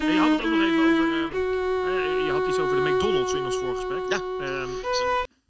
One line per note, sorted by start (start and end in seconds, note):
0.00 0.41 D#4
0.43 1.30 E4
1.33 4.83 F#4
4.83 5.25 B4